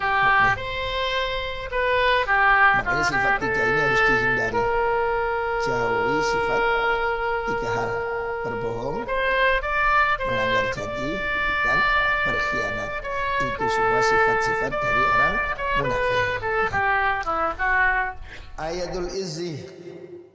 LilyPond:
\new Staff \with { instrumentName = "oboe" } { \time 4/4 \tempo 4 = 106 g'4 c''2 b'4 | g'4 f'8 g'8 a'2 | ais'1~ | ais'1 |
c''4 d''4 c''4 d''4~ | d''2. cis''4 | a'2 d''4. cis''8 | b'4 a'8 g'4 e'8 fis'4 | }